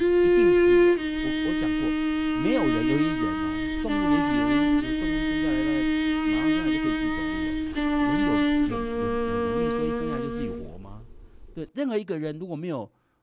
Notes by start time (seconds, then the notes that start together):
0.00 F4
0.96 D#4
3.87 D4
4.82 D#4
7.75 D4
8.70 A#3